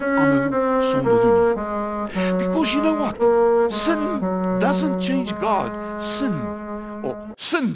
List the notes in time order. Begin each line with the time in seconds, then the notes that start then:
0.00 C#4
0.50 C4
1.04 A#3
1.55 G#3
2.14 F#3
2.60 G#3
3.19 A#3
3.69 G#3
4.20 F#3
5.24 G#3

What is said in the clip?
aanhou sonde doen nie." Because you know what? Sin doesn't change God. Sin or sin